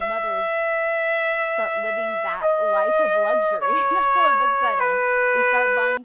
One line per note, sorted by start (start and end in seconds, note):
0.00 2.39 E5
2.41 3.60 D#5
3.60 4.80 C#5
4.80 5.97 B4